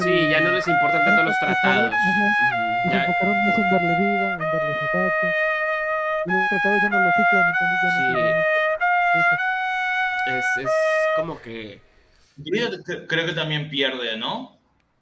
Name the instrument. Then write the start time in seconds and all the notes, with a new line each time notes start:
trumpet
0.00 D#5
0.66 F5
1.26 F#5
1.90 G#5
2.51 F5
4.39 D#5
6.28 G#5
6.91 F5
7.53 F#5
8.14 D#5
8.80 F5
9.37 F#5
10.64 D#5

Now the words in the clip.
Sí, ya no les importan tanto los tratados. Ujú, Y se enfocaron más en darle vida, en darles ataque, y los tratados ya no los ciclan, entonces ya no Sí. mucho eso. es, es como que. Druida cre- creo que también pierde, ¿no?